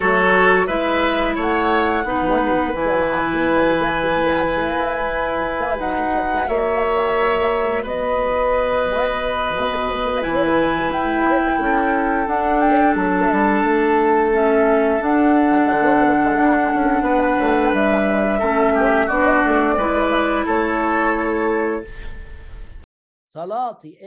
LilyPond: <<
  \new Staff \with { instrumentName = "flute" } { \time 4/4 \tempo 4 = 88 cis''4 e''4 fis''2 | gis''1~ | gis''8 fis''4 e''2 dis''8~ | dis''2. gis''4 |
g''2 fis''8 g''8 a''4~ | a''4 e''4 fis''2~ | fis''2 e''2 | d''2 cis''2 | }
  \new Staff \with { instrumentName = "oboe" } { \time 4/4 a'4 b'4 cis''4 b'4~ | b'1~ | b'4. cis''2 b'8~ | b'1~ |
b'4 a'2.~ | a'1~ | a'4 b'2 a'8 g'8 | fis'4 b'4 a'2 | }
  \new Staff \with { instrumentName = "clarinet" } { \time 4/4 fis'4 e'2 dis'4 | e'1~ | e'8 fis'2.~ fis'8~ | fis'2. e'4~ |
e'2 d'2~ | d'4 cis'4 d'2~ | d'2. cis'4 | d'4 e'2. | }
  \new Staff \with { instrumentName = "bassoon" } { \time 4/4 fis4 gis4 a4 b4 | e2. e'4~ | e'8 dis'4 ais2 b8~ | b2 b,4 e4 |
e'4 cis'4 d'4 fis8 g8 | a2 d'4 d4 | d'8 cis'8 b8 a8 g4 a4 | b8 a8 gis4 a2 | }
>>